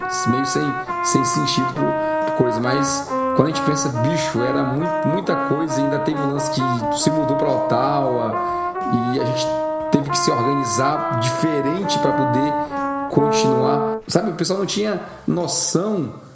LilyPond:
\new Staff \with { instrumentName = "trombone" } { \time 4/4 \tempo 4 = 137 fis'2 f'2 | dis'2 cis'4 c'4 | cis'4 dis'4 cis'4 dis'4 | cis'4 dis'4 cis'8 dis'8 f'8 d'8 |
dis'2. f'4 | fis'4 dis'2 f'4~ | f'4 e'2 d'4~ | d'4 cis'4 a2 | }